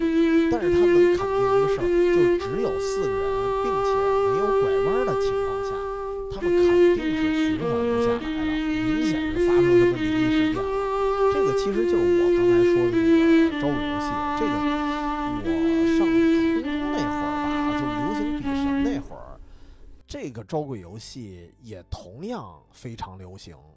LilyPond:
\new Staff \with { instrumentName = "viola" } { \time 4/4 \tempo 4 = 101 e'4 f'4 g'4 f'4 | g'1~ | g'2~ g'8. f'4 dis'16~ | dis'8. ais4 dis'2 f'16~ |
f'8. dis'4 g'2 f'16~ | f'4.~ f'16 e'4 d'4~ d'16~ | d'2 e'2 | d'2. cis'4 | }